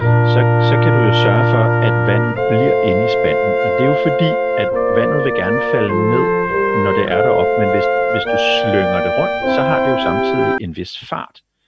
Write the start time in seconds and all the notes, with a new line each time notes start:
0.00 A#2 D4 F4 A#4
2.34 A3 F4 C5 F5
4.71 A#3 D5
5.30 A#4
5.88 F3 A4 C5
6.49 G3 A#4
7.09 A3 C5 F5
8.23 A#3 D5 G5
9.41 C4 E4 C5
10.02 G4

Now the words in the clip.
så, så kan du jo sørge for, at vandet bliver inde i spanden. Og det er jo fordi, at vandet vil gerne falde ned, når det er derop, men hvis, hvis du slynger det rundt, så har det jo samtidig en vis fart